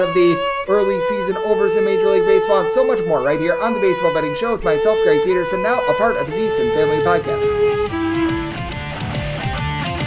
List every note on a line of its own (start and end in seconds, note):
0.00 0.66 C#5
0.67 1.30 B4
1.30 3.25 A4
3.25 4.57 B4
4.62 5.28 A4
5.28 6.27 B4
6.30 7.24 A4
7.24 7.90 G#4
7.91 8.57 E4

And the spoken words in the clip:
of the early season overs in Major League Baseball, and so much more right here on the Baseball Betting Show with myself, Greg Peterson, now a part of the VSiN Family Podcast.